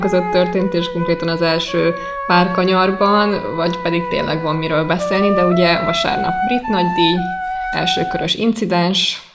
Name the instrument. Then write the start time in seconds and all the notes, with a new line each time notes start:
flute
0.00 G#4
0.56 B4
1.66 C#5
3.31 B4
4.98 D5
5.50 E5
6.04 F#5
6.62 A5
7.15 F#5